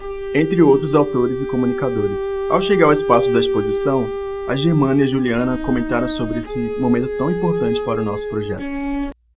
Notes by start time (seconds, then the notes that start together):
0.00 G4
5.36 D#4
6.45 G#4
8.58 C#4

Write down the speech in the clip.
entre outros autores e comunicadores. Ao chegar ao espaço da exposição, a Germana e a Juliana comentaram sobre esse momento tão importante para o nosso projeto.